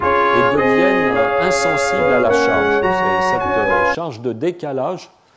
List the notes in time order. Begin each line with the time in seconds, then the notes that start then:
0.00 C#4 F4 G#4 C#5
0.56 C4 G#4 D#5
1.12 C#4 C#5 F5
1.98 B3
2.26 A#3 C#4 F#5
2.53 G#3
2.82 F#3 F#4 A#5
3.39 C#4 G#5
3.66 F4 B4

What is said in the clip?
et deviennent insensibles à la charge. Cette charge de décalage